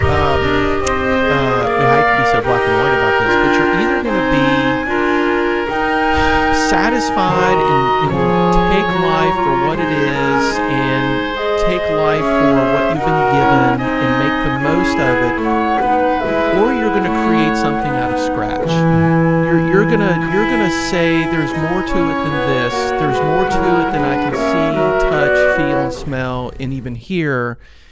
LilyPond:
<<
  \new Staff \with { instrumentName = "flute" } { \time 4/4 \tempo 4 = 74 dis''2 f''4 g''4~ | g''4 gis''2 g''4~ | g''8 gis''8 ais''4 gis''4 ais''4 | gis''2 dis''4 e''4 |
fis''4 gis''2 fis''4 | e''8 fis''2~ fis''8 gis''4~ | gis''1 | fis''2 e''4 d''8 cis''8 | }
  \new Staff \with { instrumentName = "oboe" } { \time 4/4 ais'4 c''4 d''4 ais'4~ | ais'4 c''4 ais'2~ | ais'4 c''16 dis''8. cis''2 | c''8 ais'8 c''2 cis''8 c''8 |
ais'4 dis''4 gis'4 cis''8 b'8~ | b'4 cis''4 b'2~ | b'2. cis''4~ | cis''8 b'8 ais'8 b'8 cis''8 ais'8 fis'4 | }
  \new Staff \with { instrumentName = "clarinet" } { \time 4/4 g'4. gis'4 ais'8 g'4 | f'4 dis'4 f'4 dis'4~ | dis'4 fis'4 gis'4 fis'8 f'8 | dis'8 cis'8 dis'4 gis'2 |
fis'8 e'8 dis'4 e'4. dis'8 | e'2 dis'4 e'4~ | e'1 | fis'4 e'8 d'8 cis'8 fis'4 e'8 | }
  \new Staff \with { instrumentName = "double bass" } { \time 4/4 dis'8 d'8 c'4 ais4 dis'4 | d'4 c'4 d'4 dis'4~ | dis'4 dis4 f4 fis4 | gis2. cis'4 |
dis'8 cis'8 c'4 cis'8 b8 a8 b8 | gis4 a4 b4 e4~ | e4 e'4. dis'8 cis'8 b8 | ais8 gis8 fis8 gis8 ais8 fis8 b4 | }
>>